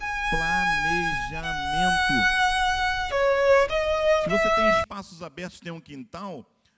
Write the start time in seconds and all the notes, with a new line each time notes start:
0.00 G#5
1.42 F#5
3.11 C#5
3.69 D#5
4.29 E5